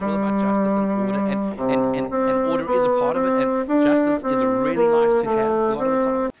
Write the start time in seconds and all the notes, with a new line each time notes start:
0.00 G3
1.56 C3
2.10 C4
2.66 B3
3.13 C4
3.67 D4
4.22 C4
4.75 A#3
5.24 A3
5.78 C4